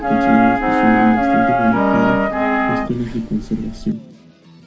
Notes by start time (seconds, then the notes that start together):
0.00 C#4 G#4 F5
0.58 C4 D#4 F#5
1.15 C#4 F5
1.72 G3 A#4 D#5
2.30 G#3 C4 G#4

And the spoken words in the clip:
consideramos que es un dron bastante bueno para cuestiones de conservación.